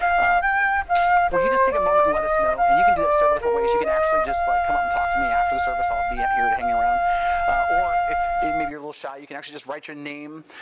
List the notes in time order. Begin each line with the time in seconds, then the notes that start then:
0.00 F5
0.41 G5
0.88 F5
1.32 C5
1.71 D5
2.13 D#5
2.57 F5
2.96 D5
3.41 A#4
3.83 D#5
4.26 F5
6.16 G5
6.60 F5